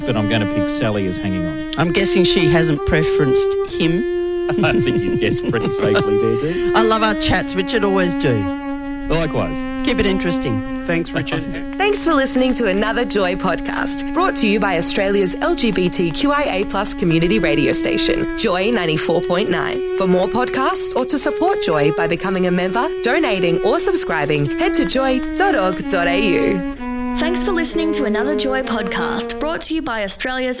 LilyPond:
\new Staff \with { instrumentName = "viola" } { \time 4/4 \tempo 4 = 65 d'4 dis'4 f'4 g'4 | f'2 g'4 f'8 dis'8 | cis'2 c'2 | cis'1~ |
cis'2~ cis'8 e'4. | fis'2. gis'4 | fis'2~ fis'8 e'8 dis'4 | cis'4 b4 gis4 ais4 | }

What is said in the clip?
but I'm going to pick Sally as hanging on. I'm guessing she hasn't preferenced him. I think you guessed pretty safely there, dude. I love our chats, Richard. Always do. Likewise. Keep it interesting. Thanks, Richard. Thanks for listening to another Joy podcast, brought to you by Australia's LGBTQIA plus community radio station, Joy 94.9. For more podcasts or to support Joy by becoming a member, donating, or subscribing, head to joy.org.au. Thanks for listening to another Joy podcast brought to you by Australia's